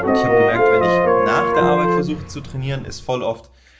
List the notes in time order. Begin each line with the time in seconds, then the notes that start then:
0.00 C4 F#4 A4
0.06 D#5
0.27 A#3 A#4
0.53 A3 F4 C5 F5
0.79 F3 D#5
1.03 A#3 C#5
1.31 A#4
1.54 F3 C5
1.81 A4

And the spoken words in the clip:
Und ich habe gemerkt, wenn ich nach der Arbeit versuche zu trainieren, ist voll oft,